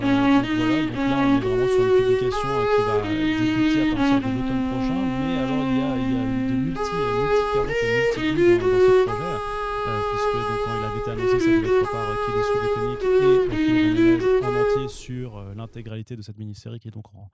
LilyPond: \new Staff \with { instrumentName = "viola" } { \time 4/4 \tempo 4 = 129 cis'4 dis'4 cis'4 fis'4~ | fis'4 gis'4. dis'4.~ | dis'8 cis'8 c'2.~ | c'2~ c'8 gis'4.~ |
gis'8 ais'4 dis'8 f'8 fis'4 gis'8~ | gis'1 | fis'8 e'8 fis'8 gis'2~ gis'8 | fis'4 dis'4 e'8 fis'8 gis'4 | }